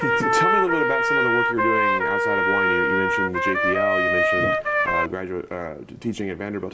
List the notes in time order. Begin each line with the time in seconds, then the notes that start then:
0.00 A#4
0.21 A4
0.67 A#4
1.57 C5
2.00 A#4
3.33 C5
3.54 D5
3.73 D#5
4.64 D5
4.86 C5